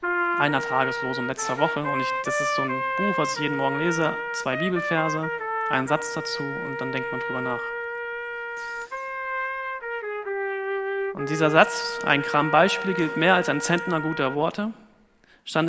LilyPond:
\new Staff \with { instrumentName = "trumpet" } { \time 4/4 \tempo 4 = 133 f'4 ais'2 a'8 ais'8 | c''4 d''4 c''4. ais'8~ | ais'2 dis''8 d''8 c''8 ais'8 | a'4 ais'2.~ |
ais'2.~ ais'8. c''16~ | c''4.~ c''16 ais'8 gis'8 g'4~ g'16~ | g'8. gis'4 ais'2~ ais'16~ | ais'1 | }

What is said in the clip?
einer Tageslosung letzter Woche. Und ich, das ist so ein Buch, was ich jeden Morgen lese, zwei Bibelverse, einen Satz dazu und dann denkt man drüber nach. Und dieser Satz, ein Kram Beispiel, gilt mehr als ein Zentner guter Worte, stand